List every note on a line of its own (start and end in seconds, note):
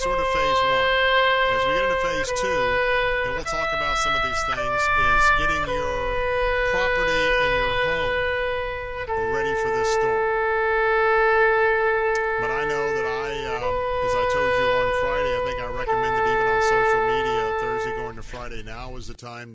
0.00 2.26 C5
2.27 3.40 B4
3.44 4.56 E5
4.56 5.67 D5
5.67 9.07 B4
9.07 13.60 A4
13.61 15.86 B4
15.86 18.13 A4